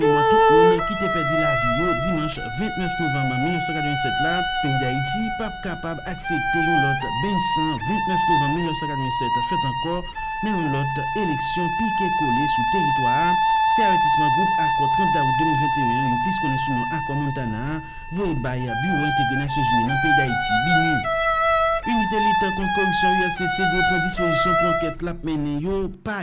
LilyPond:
\new Staff \with { instrumentName = "violin" } { \time 4/4 \tempo 4 = 77 a'4 e''2 fis''4~ | fis''1 | g''4 ais''4 a''4 ais''4~ | ais''4 a''2.~ |
a''1~ | a''1 | g''4 a''8 g''8 fis''4 e''4 | a''4 gis''4 fis''4 e''4 | }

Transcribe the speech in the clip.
memwa tout moun ki te pedi la vi yo dimanche 29 novembre 1987 la. Peyi da iti, pap kapab aksepte yon lot bensan 29 novembre 1987 fet ankor nan yon lot eleksyon pike kole sou teritwa. Se avetisman group akwa 30 da ou 2021, yon plis konen sou nou akwa Montana, voye baye bureau integre Nasyon Jini nan peyi da iti, binu. Unitè litan kont korupsyon ULCC dwe pren disposisyon pou anket lap menen yo pa